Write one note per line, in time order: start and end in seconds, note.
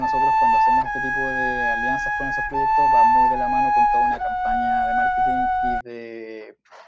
0.00 0.83 A5
0.84 2.50 G#5
2.51 3.33 A5
3.33 4.16 G#5
4.17 5.81 F#5